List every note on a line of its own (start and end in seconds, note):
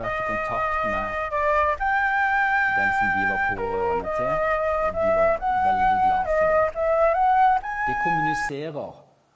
0.02 1.31 D#5
1.31 1.75 D5
1.79 3.57 G5
3.57 4.02 A#4
4.03 4.92 D#5
4.93 5.38 E5
5.39 6.25 F#5
6.25 6.70 D#5
6.74 7.14 E5
7.14 7.58 F#5
7.62 8.49 G#5